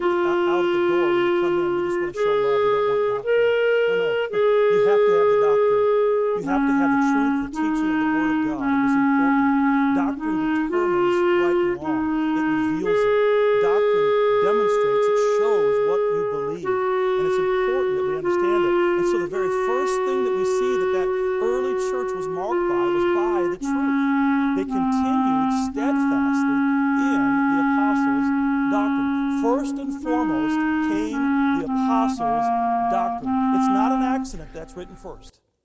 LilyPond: \new Staff \with { instrumentName = "clarinet" } { \time 4/4 \tempo 4 = 56 f'2 gis'4 ais'4 | gis'2 cis'4 dis'4 | cis'4. dis'8 f'4 dis'4 | gis'2.~ gis'8 fis'8~ |
fis'4 f'4 fis'2~ | fis'4 f'4 cis'4 c'4 | cis'1 | dis'4 cis'8 c'8 ais4 c'4 | }